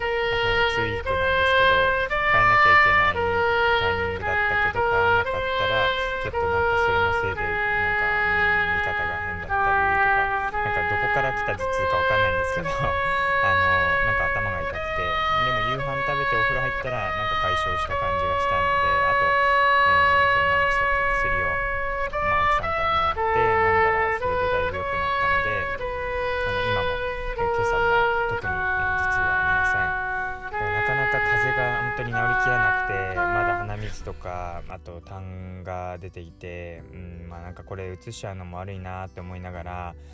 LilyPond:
\new Staff \with { instrumentName = "oboe" } { \time 4/4 \tempo 4 = 57 ais'4 c''4 d''4 ais'4 | gis'8 ais'8 c''4 ais'4 gis'4~ | gis'4 g'4 gis'4 c''4 | cis''2 dis''4 cis''4 |
dis''4 cis''2.~ | cis''4 d''8 e''8 a'4 b'8 cis''8~ | cis''8 b'4. ais'4 fis'4~ | fis'4 gis'4. fis'4 f'8 | }